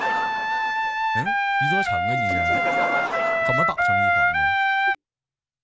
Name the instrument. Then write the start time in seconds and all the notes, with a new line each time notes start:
trumpet
0.00 A5
1.25 G5
1.86 F5
3.11 E5
3.77 F5
4.34 G5